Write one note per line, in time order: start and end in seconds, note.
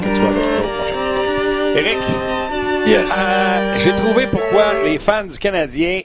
0.00 0.33 G3
0.00 0.62 D4
0.00 0.32 A#4
0.00 1.88 A#5
0.33 0.64 A3
0.33 0.62 C5
0.62 0.94 A#3
0.62 2.48 G4
0.62 1.86 D5
0.94 1.24 C4
1.26 1.87 D4
1.87 2.49 C4
1.87 2.50 D#5
1.87 3.12 A5
2.49 3.11 D4
2.49 3.11 F#4
2.49 4.35 D5
3.12 4.33 G3
3.12 4.34 A#4
3.12 4.35 G5
4.33 4.95 A3
4.33 4.65 A4
4.33 4.96 C#5
4.33 4.98 E5
4.65 4.96 G4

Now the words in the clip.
que tu sois avec nous autres, mon chum. Éric, Yes. Euh, J'ai trouvé pourquoi les fans du Canadien